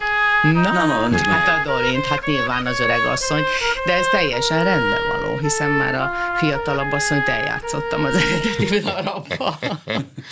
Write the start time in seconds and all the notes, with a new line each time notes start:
0.00 G#4
0.54 D#4
1.12 G#4
1.67 A#4
1.93 C5
2.22 C#5
2.50 D#5
2.64 C#5
3.20 C5
3.61 A#4
3.75 C5
4.31 A#4
5.43 A4
5.98 F4
6.53 A#4
6.78 G#4
7.62 A#4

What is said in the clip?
Na, Na mondd hát a Dorint, hát nyilván az öreg asszony, de ez teljesen rendben való, hiszen már a fiatalabb asszonyt eljátszottam az eredeti darabba.